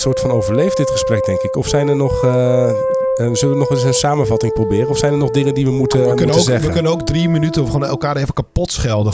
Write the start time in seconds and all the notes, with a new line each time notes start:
0.00 C5
1.64 A4
2.01 B4
2.43 C5
3.24 B4
4.05 A4
5.66 G#4
6.49 E4